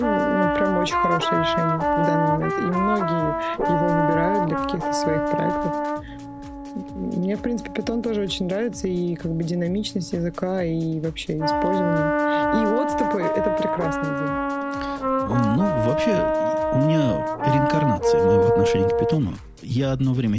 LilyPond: \new Staff \with { instrumentName = "trombone" } { \time 4/4 \tempo 4 = 100 d'4. f'8 e'4 d'4 | g'8 f'8 e'4 d'4. cis'8 | d'2 cis'2~ | cis'1~ |
cis'2. d'4~ | d'2 dis'4 cis'4~ | cis'4 c'8 cis'8 dis'2~ | dis'4 d'4 ais2 | }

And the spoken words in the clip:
ну, прям очень хорошее решение в данный момент. И многие его выбирают для каких-то своих проектов. Мне, в принципе, Python тоже очень нравится, и как бы динамичность языка, и вообще использование. И отступы— это прекрасная идея. Ну, вообще, у меня реинкарнация моего отношения к питону. Я одно время